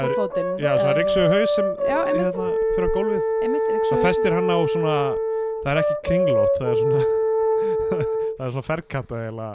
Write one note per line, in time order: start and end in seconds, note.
0.00 0.29 B4
0.30 0.60 C#5
0.62 1.78 D5
1.78 2.34 C#5
2.34 5.72 A4
5.73 6.03 D5
6.03 6.62 C#5
6.63 8.40 A4